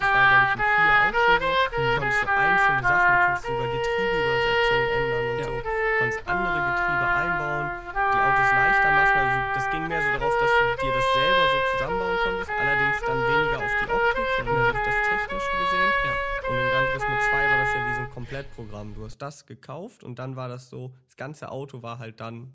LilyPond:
\new Staff \with { instrumentName = "oboe" } { \time 4/4 \tempo 4 = 106 g'4 gis'4 ais'8 c''8 ais'8 gis'8 | g'4 f'4 ais'2~ | ais'2 a'4 f'4~ | f'2 g'2~ |
g'4. gis'8 ais'4 c''4~ | c''4 ais'4 gis'4 ais'4 | gis'8 ais'8 c''8 ais'8 gis'4 cis''4~ | cis''4 c''4 gis'2 | }